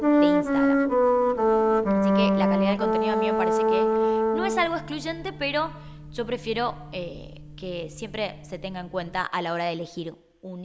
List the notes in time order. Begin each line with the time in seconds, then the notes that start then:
0.00 D4
0.44 C#4
0.88 B3
1.36 A3
1.84 G3
2.77 A3
4.60 D3